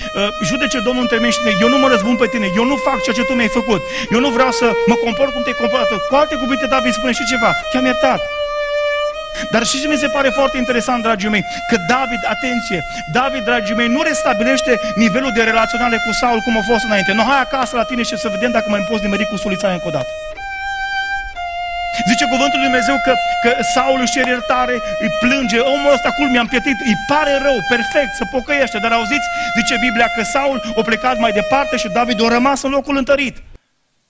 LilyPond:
\new Staff \with { instrumentName = "violin" } { \time 4/4 \tempo 4 = 59 dis''4 d''4 c''2 | ais'4 d''4 dis''4 f''8 dis''8 | d''4 dis''2 f''4~ | f''4 dis''2 f''4 |
g''4 dis''2. | g''4 f''2. | dis''4 f''4 g''2 | f''2 dis''2 | }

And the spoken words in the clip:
Uh, judece Domnul în termen și spune, eu nu mă răzbun pe tine, eu nu fac ceea ce tu mi-ai făcut. Eu nu vreau să mă comport cum te-ai comportat. Cu alte cuvinte David spune și ceva, te-am iertat. Dar și ce mi se pare foarte interesant, dragii mei, că David, atenție, David, dragii mei, nu restabilește nivelul de relaționare cu Saul cum a fost înainte. Nu, hai acasă la tine și să vedem dacă mai poți nimeri cu sulița încă o dată. Zice cuvântul lui Dumnezeu că, că Saul își cere iertare, îi plânge, omul ăsta cul mi-am pietrit, îi pare rău, perfect, să pocăiește. Dar auziți, zice Biblia că Saul a plecat mai departe și David a rămas în locul întărit.